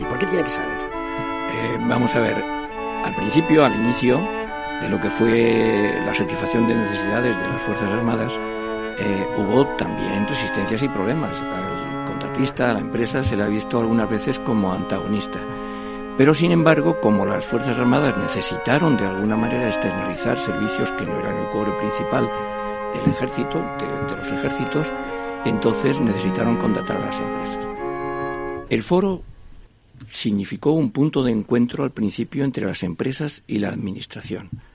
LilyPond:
<<
  \new Staff \with { instrumentName = "oboe" } { \time 4/4 \tempo 4 = 67 d''4 e''4 fis''4 a''4~ | a''4 fis''8 g''8 a''4 gis''4~ | gis''4 fis''2 gis''4 | e''2 dis''2~ |
dis''2.~ dis''8 f''8~ | f''8 fis''4 gis''4 f''4 dis''8~ | dis''2 f''2~ | f''4 dis''2 cis''4 | }
  \new Staff \with { instrumentName = "flute" } { \time 4/4 a'1~ | a'2 b'2 | cis''2 b'8 a'8 gis'4~ | gis'1~ |
gis'2~ gis'8 c''4 cis''8~ | cis''4. dis''4 cis''4 c''8~ | c''2 cis''4 gis'4 | ais'2 gis'2 | }
  \new Staff \with { instrumentName = "saxophone" } { \time 4/4 fis'4 e'4 d'4 cis'8 d'8 | e'8 cis'8 d'8 e'8 fis'4 e'4~ | e'2 dis'2 | cis'2 c'2~ |
c'2~ c'8 gis'4.~ | gis'8 ais'4 dis'4 f'8 fis'8 gis'8~ | gis'2. cis'4~ | cis'2 c'4 f'4 | }
  \new Staff \with { instrumentName = "cello" } { \time 4/4 d'4 cis'4 d'4 a8 b8 | cis'8 a8 d'4 dis'4 e'8 dis'8 | cis'8 b8 a4 b4 c'4 | cis'4 cis4 gis2~ |
gis2.~ gis8 cis'8 | c'8 ais4 c'4 cis'4 gis8~ | gis2 cis4 cis'8 c'8 | ais8 gis8 fis4 gis4 cis4 | }
>>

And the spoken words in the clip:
¿Y por qué tiene que saber? Eh, vamos a ver, al principio, al inicio de lo que fue la satisfacción de necesidades de las Fuerzas Armadas, eh, hubo también resistencias y problemas. Al contratista, a la empresa, se le ha visto algunas veces como antagonista. Pero, sin embargo, como las Fuerzas Armadas necesitaron de alguna manera externalizar servicios que no eran el cuadro principal del ejército, de, los ejércitos, entonces necesitaron contratar a las empresas. El foro significó un punto de encuentro al principio entre las empresas y la administración,